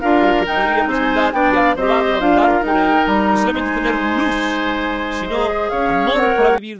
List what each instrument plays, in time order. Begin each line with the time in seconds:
0.00 bassoon D4, clarinet F4, oboe A#4, flute F5
0.45 clarinet D#4, bassoon D#4, flute G5
0.87 bassoon C4, oboe C5, flute G#5
1.32 bassoon B3, clarinet D4, oboe D5, flute G5
1.54 flute F5
1.75 bassoon C4, clarinet G4, oboe C5, flute D#5
2.20 bassoon D4, clarinet F4, flute F5
2.42 oboe A#4
2.61 bassoon D#4, clarinet D#4, flute G5
3.06 bassoon G3, flute A#5
3.52 bassoon G#3, oboe C5, flute G#5
5.27 clarinet G#4, flute D#5
5.69 bassoon C#4, oboe C#5, flute F5
6.12 bassoon C4, clarinet A#4, flute F#5
6.36 bassoon A#3